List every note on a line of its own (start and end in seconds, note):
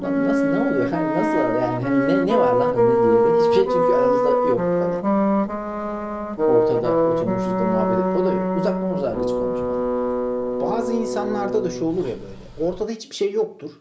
0.00 0.91 C#4
0.91 1.81 D#4
1.81 2.26 C#4
2.28 2.74 B3
2.75 3.64 A#3
3.64 4.55 B3
4.56 5.02 F3
5.02 5.47 G3
5.47 6.36 G#3
6.36 6.82 D#3
6.82 7.25 E3
7.25 9.07 F#3
9.12 11.85 B2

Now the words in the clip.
Lan nasıl ne oluyor? Hani nasıl yani hani ne ne var lan hani diye de. Hiçbir şey çünkü aramızda yok. Hani ortada oturmuşuz da muhabbet et- O da yok. Uzaktan uzağa gıcık olmuş bana. Bazı insanlarda da şu olur ya böyle. Ortada hiçbir şey yoktur.